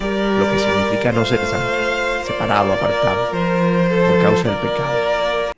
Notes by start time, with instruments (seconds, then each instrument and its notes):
0.00 cello G3, viola G4, violin A#4 D5
1.09 cello A3, viola F4, violin C5 F5
2.21 cello A#3, violin D5
2.78 violin A#4
3.32 cello F3, violin C5
3.89 violin A4
4.44 cello A#3, violin A#4 D5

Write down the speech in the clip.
lo que significa no ser santo, separado, apartado, por causa del pecado.